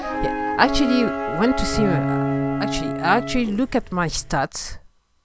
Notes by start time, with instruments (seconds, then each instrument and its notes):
0.00 double bass C4, clarinet D#4, flute D#5 G#5
0.14 flute G#4
0.58 clarinet C#4, double bass C#4, flute E5
1.73 double bass C#3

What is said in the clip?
Yeah, actually went to see. Uh, actually, I actually look at my stats